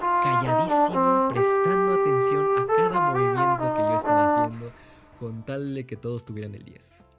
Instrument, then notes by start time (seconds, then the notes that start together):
trombone
0.00 F4
0.46 D#4
0.68 D4
0.93 C4
1.35 G4
2.68 A4
2.93 F4
3.14 G4
3.36 F4
3.59 D#4
4.05 D4